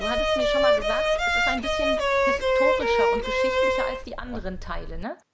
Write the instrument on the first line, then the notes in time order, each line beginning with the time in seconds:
violin
0.00 D#5
0.40 D5
0.81 D#5
1.18 F5
1.63 D#5
1.99 C#5
2.40 C5
2.80 A#4
3.23 C5